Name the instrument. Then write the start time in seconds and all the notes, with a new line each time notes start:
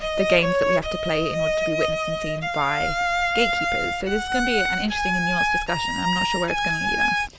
violin
0.00 D#5
0.41 C#5
0.82 D#5
2.41 F5
4.06 F#5
4.89 G#5
5.67 A#5
6.48 G#5